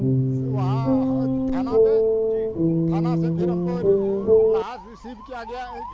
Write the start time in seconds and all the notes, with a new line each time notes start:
0.00 C3
0.85 C4
1.70 A3
2.55 E3
3.37 F3
3.82 G3
4.26 A3